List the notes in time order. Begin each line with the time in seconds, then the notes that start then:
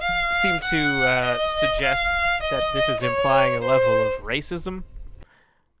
0.00 F5
0.61 F#5
1.21 D#5
1.82 F5
2.40 D#5
3.00 C#5
3.61 C5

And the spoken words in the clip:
seem to uh, suggest that this is implying a level of racism.